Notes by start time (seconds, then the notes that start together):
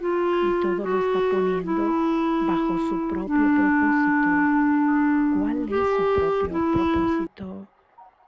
0.00 F4
0.81 F#4
1.63 E4
3.25 D4
5.68 G4
6.50 E4